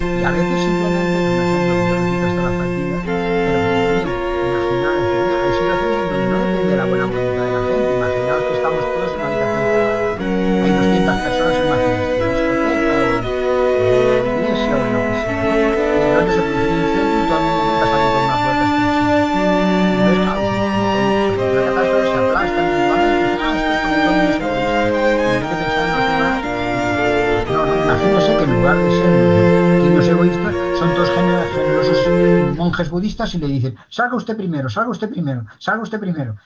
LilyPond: <<
  \new Staff \with { instrumentName = "violin" } { \time 4/4 \tempo 4 = 59 a''2. f''4 | cis''2. dis''4~ | dis''4 e''4 fis''2 | e''4 dis''4 e''2 |
a''1 | ais''4 dis''4 f''4 g''4 | f''8 g''16 gis''16 g''4 f''4 dis''8 d''8 | c''2 cis''4 c''4 | }
  \new Staff \with { instrumentName = "violin" } { \time 4/4 c''2. a'4 | ais'2. b'4~ | b'2 ais'4 b'4~ | b'8 ais'8 b'2 a'4~ |
a'4 cis''4 d''2~ | d''4 c''4 ais'2 | c''4 ais'4. a'8 g'4 | a'2 ais'4. a'8 | }
  \new Staff \with { instrumentName = "viola" } { \time 4/4 f'2. c'4 | f'2 fis'2~ | fis'4 gis'4 cis'4 dis'4 | e'4 fis'4 b4 cis'8 d'8 |
e'2 d'2 | g'2 f'4 dis'8 d'8 | dis'4. c'8 d'4 ais4 | f'2. fis'8 f'8 | }
  \new Staff \with { instrumentName = "cello" } { \time 4/4 f1 | ais2 fis4 b4 | ais4 gis4 fis4 b4 | cis'4 b8 a8 gis4 a8 b8 |
cis'4 a4 d'4 fis4 | g4 c'4 d'4 dis'4 | gis4 ais4 ais,4 dis4 | f2 ais4 dis8 f8 | }
>>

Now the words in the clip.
Y a veces simplemente, es un ejemplo que yo repito hasta la fatiga, pero que digo, mira, imaginaos, decir, mira, hay situaciones en donde no depende de la buena voluntad de la gente. Imaginaos que estamos todos en una habitación cerrada, ¿no? Hay 200 personas en una fiesta, en una discoteca o en, o en una iglesia o en lo que sea, ¿no? Y de pronto se produce un incendio y todo el mundo intenta salir por una puerta estrechita. Y entonces, claro, dicen, como todo se produce una catástrofe, se aplastan mutuamente, y dicen, ah, esto es porque todo el mundo es egoísta. Y en vez de pensar en los demás, dicen, No, no, imagínese que en lugar de ser unos maquinos egoístas, son todos generosos monjes budistas y le dicen, salga usted primero, salga usted primero, salga usted primero.